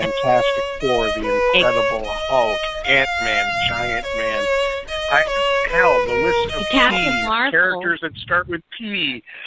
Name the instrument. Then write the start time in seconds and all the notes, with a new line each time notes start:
violin
0.00 C#5
0.80 D#5
1.22 B4
1.58 C#5
2.04 D#5
2.83 F5
4.03 C#5
4.88 D#5
5.27 C#5
5.68 B4
6.06 A#4
6.49 D#5
6.89 F5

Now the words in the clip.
Fantastic Four, the Incredible Hulk, Ant-Man, Giant Man, I hell, the list of P's, characters that start with P,